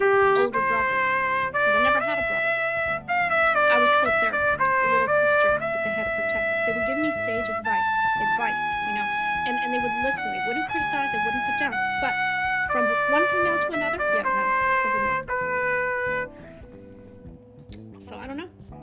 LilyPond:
\new Staff \with { instrumentName = "trumpet" } { \time 4/4 \tempo 4 = 118 g'4 c''2 d''4 | e''2 f''8 e''8 d''4 | e''8 d''8 c''4 d''4 e''4~ | e''2. a''4~ |
a''8 gis''2.~ gis''8 | fis''4 gis''2 fis''4~ | fis''4 d''2 e''8 d''8 | c''2 b'2 | }